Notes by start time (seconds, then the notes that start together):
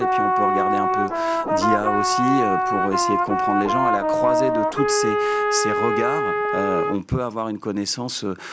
0.00 F#4
1.09 E4
1.47 D#4
1.61 F4
1.84 F#4
2.91 F4
3.29 F#4
3.67 F4
4.00 D#4
4.76 G#4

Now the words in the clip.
Et puis on peut regarder un peu d'IA aussi pour essayer de comprendre les gens. À la croisée de tous ces, ces regards, on peut avoir une connaissance